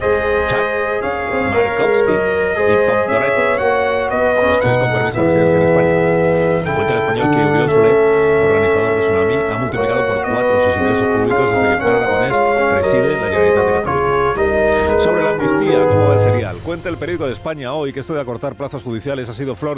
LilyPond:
<<
  \new Staff \with { instrumentName = "trumpet" } { \time 4/4 \tempo 4 = 117 dis''2 f''2 | dis''2 e''4 fis''4 | dis''4 fis''4 e''2~ | e''4 g''4 fis''4 e''4~ |
e''2. fis''4 | dis''2 f''4 fis''4 | f''4 dis''2 cis''4 | dis''4 b'4 ais'8 gis'4. | }
  \new Staff \with { instrumentName = "horn" } { \time 4/4 c''2 cis''2~ | cis''4 c''4 cis''2 | b'4. a'8 gis'2~ | gis'4 a'2.~ |
a'2. cis''4 | b'4 gis'2 ais'8 c''8 | cis''4. ais'8 c''4 gis'4 | ais'4. gis'8 g'4 dis'4 | }
  \new Staff \with { instrumentName = "trombone" } { \time 4/4 gis'2. ais'4~ | ais'4 gis'2 fis'4~ | fis'8 cis'8 dis'4 b2~ | b4 e'4 d'4 cis'4~ |
cis'2. fis'4~ | fis'2 f'8 dis'8 cis'8 dis'8 | f'8 cis'8 ais'4 gis'8 fis'8 f'4 | dis'2 cis'8 b4. | }
  \new Staff \with { instrumentName = "tuba" } { \time 4/4 gis2 cis'8 c'8 ais8 gis8 | fis4 gis4 cis'8 b8 ais4 | b4 b,4 e2~ | e4 cis4 d4 a4~ |
a2. ais4 | b4 c'4 cis'8 c'8 ais4 | gis4 fis4 gis4 cis4 | g4 gis4 dis4 gis,4 | }
>>